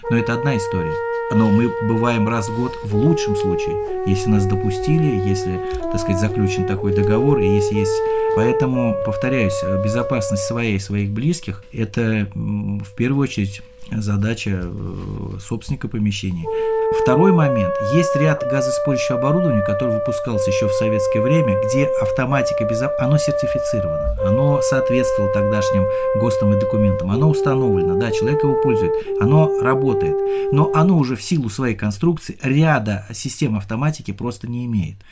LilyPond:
\new Staff \with { instrumentName = "horn" } { \time 4/4 \tempo 4 = 62 ais'2. gis'4 | fis'2 e'8 fis'8 gis'4 | a'4 cis''2 b'4~ | b'1~ |
b'4 a'4 cis''4 d''4~ | d''4 c''2 d''4~ | d''4 c''2. | g'4 a'4 g'2 | }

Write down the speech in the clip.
Но это одна история но мы бываем раз в год в лучшем случае, если нас допустили, если, так сказать, заключен такой договор, и если есть... Поэтому, повторяюсь, безопасность своей и своих близких– это в первую очередь задача э, собственника помещения. Второй момент. Есть ряд газоиспользующего оборудования, которое выпускалось еще в советское время, где автоматика безопасности, оно сертифицировано, оно соответствовало тогдашним ГОСТам и документам, оно установлено, да, человек его пользует, оно работает, но оно уже в силу своей конструкции ряда систем автоматики просто не имеет.